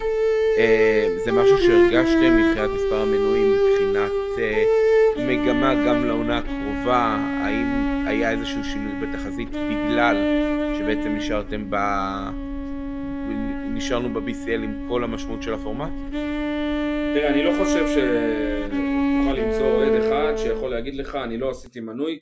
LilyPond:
\new Staff \with { instrumentName = "viola" } { \time 4/4 \tempo 4 = 93 a'2 g'8 f'8 e'4 | g'2. a'4 | d'2 cis'2~ | cis'2~ cis'8. d'4~ d'16~ |
d'4.~ d'16 cis'2~ cis'16~ | cis'1~ | cis'4 d'2.~ | d'4 cis'4 a2 | }